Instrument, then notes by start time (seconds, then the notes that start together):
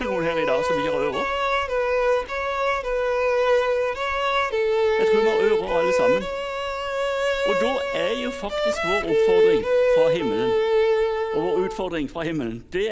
violin
0.00 B4
1.12 C#5
1.68 B4
2.28 C#5
2.83 B4
3.94 C#5
4.51 A4
5.67 B4
6.20 C#5
8.49 D5
8.75 E5
9.08 A4
9.63 B4
10.18 A4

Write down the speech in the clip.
det noen her i dag som ikke har ører? Jeg tror vi har ører alle sammen. Og da er jo faktisk vår oppfordring fra himmelen og vår utfordring fra himmelen, det